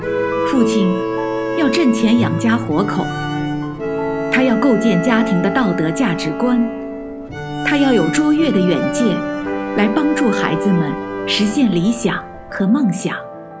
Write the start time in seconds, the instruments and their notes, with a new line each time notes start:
0.00 tuba G#3, clarinet E4, trumpet B4, violin B4
0.51 tuba A3, trumpet A4, violin C#5
2.17 tuba A2
2.71 tuba D3, clarinet D4, violin F#5
3.77 tuba A3, clarinet C#4, violin E5
7.29 tuba D3, clarinet D4, violin F#5
8.37 tuba F#3, violin D5
9.44 tuba G3, trumpet G4, violin B4